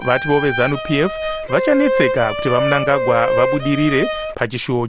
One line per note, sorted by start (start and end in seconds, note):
0.00 0.72 G5
0.72 1.45 D#5
1.48 2.16 C5
2.16 2.88 D5
2.90 3.59 C5
3.59 4.31 D#5